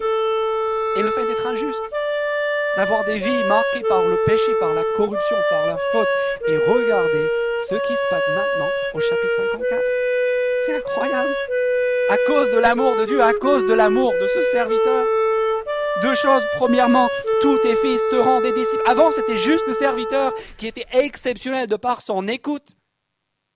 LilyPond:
\new Staff \with { instrumentName = "clarinet" } { \time 4/4 \tempo 4 = 94 a'2. d''4~ | d''4 cis''4 a'2 | d''4 cis''4 ais'2 | cis''2 ais'4 b'4~ |
b'4 cis''4 b'2 | a'8 gis'8 fis'4 b'4 a'4~ | a'8 d''4. cis''4 a'4~ | a'1 | }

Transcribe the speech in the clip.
Et le fait d'être injuste, d'avoir des vies marquées par le péché, par la corruption, par la faute. Et regardez ce qui se passe maintenant au chapitre 54. C'est incroyable. À cause de l'amour de Dieu, à cause de l'amour de ce serviteur. Deux choses. Premièrement, tous tes fils seront des disciples. Avant, c'était juste le serviteur qui était exceptionnel de par son écoute.